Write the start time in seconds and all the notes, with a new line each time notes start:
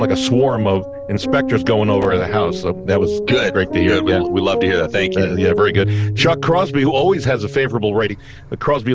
0.00 C4
0.39 C#4
1.23 C4
1.64 C#4
1.86 C4
2.04 A#3
2.26 G#3
2.46 F#3
2.86 G#3
3.28 C#4
3.70 D#4
4.11 F4
4.51 A#3
4.95 F#3
5.36 G#3
5.72 G#2
6.18 C#3